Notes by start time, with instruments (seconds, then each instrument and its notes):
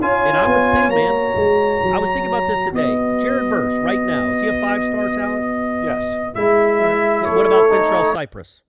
0.00 tuba C#4, trombone F4, horn C#5, trumpet G#5
0.46 tuba B3
0.89 tuba A#3, trombone F#4, trumpet A#5
1.35 tuba G#3
1.82 tuba F#3
2.71 tuba B3, horn B4, trumpet D#5
6.34 tuba G#3, trombone E4, trumpet E5
7.24 tuba A3, horn A4, trumpet C#5
7.70 trombone D#4